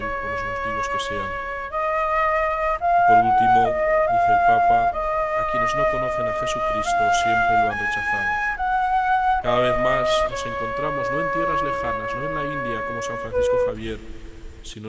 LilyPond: \new Staff \with { instrumentName = "flute" } { \time 4/4 \tempo 4 = 140 cis''1 | dis''2~ dis''8 f''4 fis''8~ | fis''8 dis''4 f''2 dis''8~ | dis''1 |
f''2 gis''2 | fis''2 dis''2 | cis''1~ | cis''2. b'4 | }